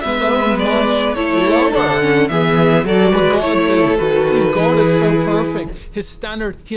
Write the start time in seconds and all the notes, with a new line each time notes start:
0.00 G#3 B3 B4 E5
0.58 D5
1.14 A3 E4 A4 C#5
1.73 D3 D4 F#5
1.99 C#4
2.28 E3 B3 G#4 E5
2.84 F#3 F#4 A4 D5
3.11 G#3 B4
3.40 A3 E4 C#5
3.73 A4
3.97 D#3 F#4 B4
4.54 E3 E4 G#4